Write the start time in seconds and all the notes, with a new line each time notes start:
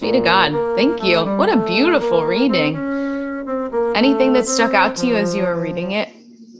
0.01 A#2
0.52 A#3
0.99 A3
1.24 G3
1.49 A3
1.99 A#3
2.47 C4
2.72 C#4
3.45 C4
3.71 A#3
3.98 A3
4.45 C4
4.96 F3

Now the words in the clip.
be to God. Thank you. What a beautiful reading. Anything that stuck out to you as you were reading it?